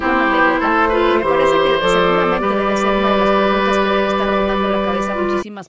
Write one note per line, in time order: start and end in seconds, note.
0.00 0.29 C4
0.00 0.91 E4
0.00 0.59 G4
0.00 1.79 C5
0.29 0.59 B3
0.59 1.21 A3
0.59 0.89 A4
0.89 1.21 F4
0.89 1.19 B4
1.21 1.81 E3
1.21 1.80 G4
1.21 2.41 C5
1.79 2.40 F3
1.79 2.39 A4
1.79 5.43 D5
2.39 5.43 G3
2.39 5.11 G4
2.39 5.43 B4
5.14 5.43 F4